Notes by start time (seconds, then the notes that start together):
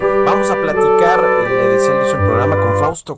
0.00 G3 G4 B4 D5
0.71 F#3 A4
1.12 B4
1.43 G3 G4 C5
2.17 G2 B4
2.56 F4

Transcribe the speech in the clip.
Vamos a platicar, eh, le decía al inicio del programa, con Fausto